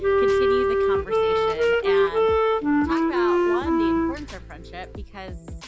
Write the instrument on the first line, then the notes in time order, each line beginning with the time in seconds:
clarinet
0.00 G4
1.07 A4
1.56 A#4
1.83 G4
2.11 A4
2.61 D4
2.85 E4
3.11 F4
3.61 E4